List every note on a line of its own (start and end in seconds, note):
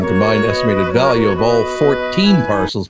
0.00 0.45 A#3
0.00 2.25 F#4
0.00 0.45 C#5
0.00 0.69 C#5
0.45 0.92 B3
0.45 0.88 D#5
0.70 0.92 B4
0.88 1.13 F#3
0.88 1.14 A#4
0.88 1.33 C#5
1.13 1.34 A#3
1.13 1.36 C#5
1.34 1.79 B3
1.34 2.69 B4
1.34 2.24 D#5
1.79 2.22 B2
2.22 2.67 E3
2.22 2.47 E4
2.22 2.68 G#5
2.47 2.69 D#4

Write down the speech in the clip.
the combined estimated value of all 14 parcels